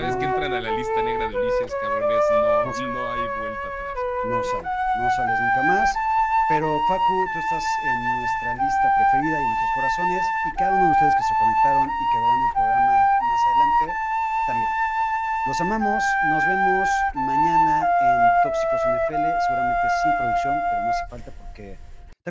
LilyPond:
\new Staff \with { instrumentName = "flute" } { \time 4/4 \tempo 4 = 91 fis'4 a'4 b'8 cis''8 d''4 | cis''2 b'4 fis''4 | g''4 a''4 ais''4 a''4~ | a''4 g''4 a''2 |
g''4 a''4 ais''4 g''4 | ais''4 a''2. | g''2 a''4 f''4 | e''4 f''2. | }